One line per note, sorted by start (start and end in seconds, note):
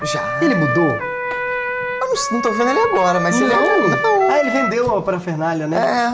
0.00 1.00 D5
1.00 2.05 B4
2.14 3.12 C#5
3.12 4.18 D5
4.19 4.72 E5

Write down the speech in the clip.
Já. Ele mudou? Não, não tô vendo ele agora, mas ele era. Não. Ah, ele vendeu a parafernália, né?